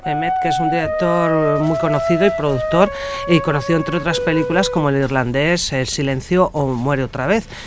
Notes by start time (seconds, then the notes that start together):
0.00 F#5
0.81 D#5
1.61 E5
2.45 D#5
2.85 C#5
4.06 B4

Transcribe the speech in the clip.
Emmett, que es un director muy conocido y productor, y conocido entre otras películas como El Irlandés, El Silencio o Muere otra vez.